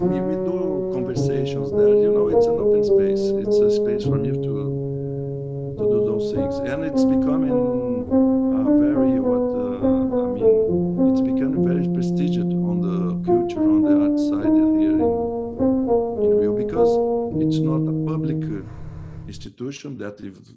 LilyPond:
\new Staff \with { instrumentName = "tuba" } { \time 4/4 \tempo 4 = 104 fis2 cis4 gis4 | ais8 gis8 g4 gis4 cis4~ | cis2 gis4 cis'4 | c'4 b4 c'4 d'8 c'8 |
b4 c'8 b8 a8 f8 c'4 | f2. f'8 dis'8 | d'4 dis'4 ais4 c'8 ais8 | gis4 ais4 dis2 | }